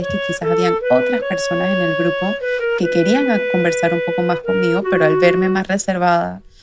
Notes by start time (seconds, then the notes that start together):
0.00 C#5
0.41 A4
0.81 B4
1.21 C#5
2.41 B4
2.59 A#4
2.82 B4
4.43 A#4
4.82 F#4